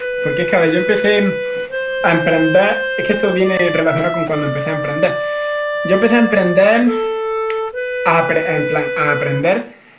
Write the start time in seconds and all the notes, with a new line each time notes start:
0.00 B4
1.69 C5
3.42 D5
3.85 E5
4.31 D5
6.85 A4
7.73 B4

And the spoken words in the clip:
porque es que a ver, yo empecé a emprender, es que esto viene relacionado con cuando empecé a emprender. Yo empecé a emprender, a, en plan, a aprender,